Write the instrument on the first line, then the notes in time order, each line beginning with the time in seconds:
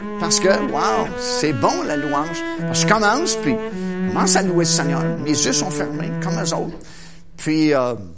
cello
0.00 G#3
0.69 A3
1.08 B3
1.46 C#4
1.86 D4
2.22 E4
2.58 E3
2.96 A3
3.71 F#3
4.46 E3
5.18 D3
5.95 E3